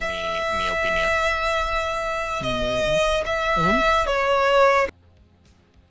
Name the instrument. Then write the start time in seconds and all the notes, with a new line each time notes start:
violin
0.00 E5
2.43 D#5
3.25 E5
4.06 C#5